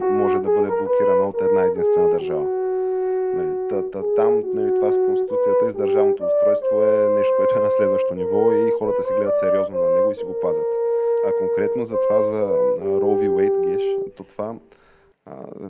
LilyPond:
\new Staff \with { instrumentName = "horn" } { \time 4/4 \tempo 4 = 136 fis'4 gis'8 ais'8 b'4 ais'4 | gis'4 fis'2.~ | fis'4 gis'4 fis'2 | b'4 g'4 d''4 c''4~ |
c''2~ c''8 ais'4. | b'8 c''8 d''4 c''4 ais'4~ | ais'2. c''4 | b'4 g'2. | }